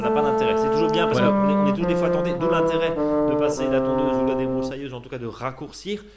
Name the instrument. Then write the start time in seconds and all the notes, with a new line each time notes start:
bassoon
0.00 A3
1.16 G3
1.80 F3
2.38 E3
2.94 D3
3.55 C3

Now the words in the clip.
n'a pas d'intérêt. C'est toujours bien parce qu'on est, on est toujours des fois tenté, d'où l'intérêt de passer la tondeuse ou la débroussailleuse, en tout cas de raccourcir.